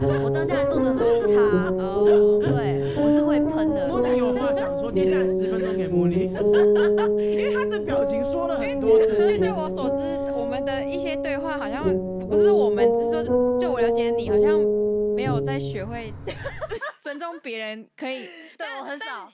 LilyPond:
\new Staff \with { instrumentName = "tuba" } { \time 4/4 \tempo 4 = 122 cis4 cis'8 c'8 ais8 gis8 fis4 | gis4 cis4 d'4 dis'8 cis'8 | b4 cis'4 fis2 | f8 fis8 gis2. |
cis'2 a8 gis8 fis4 | cis'1 | fis4 gis4 ais4 b4 | ais4 gis2 cis4 | }